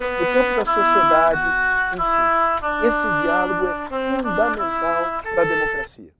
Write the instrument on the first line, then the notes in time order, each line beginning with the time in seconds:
oboe
0.00 B3
0.65 E4
1.31 F#4
1.97 E4
2.61 D4
3.90 C4
4.24 D4
4.57 E4
5.24 A4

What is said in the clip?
no campo da sociedade, enfim. Esse diálogo é fundamental para a democracia.